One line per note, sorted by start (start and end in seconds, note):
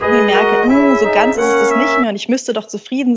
0.00 0.69 G#3
0.00 0.31 G#4
0.00 0.31 B4
0.00 0.69 D#5
0.31 0.67 F#4
0.31 0.65 A#4
0.69 1.35 C#4
0.69 1.02 E4
0.69 1.38 G#4
0.69 1.37 E5
1.02 1.36 D#4
1.35 2.03 A#3
1.35 2.04 C#4
1.35 2.04 A#4
1.35 1.70 F#5
1.70 2.04 E5